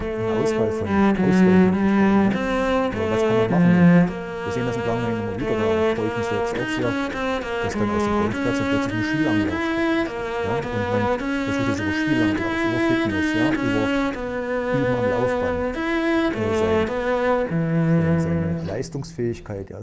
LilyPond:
\new Staff \with { instrumentName = "cello" } { \time 4/4 \tempo 4 = 103 a4. g8 fis4 g4 | c'4 a4 f4 ais4~ | ais4~ ais16 a4 ais4 dis'8 cis'16~ | cis'16 c'8 ais8 gis4 cis'4 dis'8.~ |
dis'16 e'4 ais4 b4 cis'8.~ | cis'16 dis'4 e'4~ e'16 dis'8. cis'8.~ | cis'16 b2~ b8. e'4 | a4 b4 e2 | }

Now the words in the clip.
eine Auswahl von Ausweichmöglichkeiten. Ja. Äh, was kann man machen? Und wir sehen das in Blankenhain immer wieder, da freue ich mich selbst auch sehr, dass dann aus dem Golfplatz dann plötzlich eine Skilanglaufstrecke entsteht. Ja? Und man versucht jetzt über Skilanglauf, über Fitness, ja? über Üben am Laufband äh, sein, sein, seine Leistungsfähigkeit, ja?